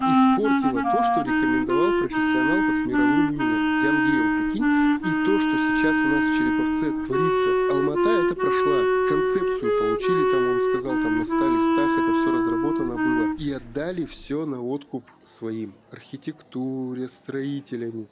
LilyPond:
\new Staff \with { instrumentName = "clarinet" } { \time 4/4 \tempo 4 = 144 c'4 cis'8 c'16 cis'16 ais4 dis'4 | f'4 dis'2 d'4 | dis'2. d'4 | dis'1~ |
dis'4 fis'2 f'4 | fis'2. gis'4 | fis'2 dis'4 e'4~ | e'2. dis'4 | }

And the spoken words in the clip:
Испортила то, что рекомендовал профессионал-то с мировым именем. Ян Гейл, прикинь. И то, что сейчас у нас в Череповце творится. Алмата это прошла. Концепцию получили там, он сказал, там на 100 листах это все разработано было. И отдали все на откуп своим архитектуре, строителями.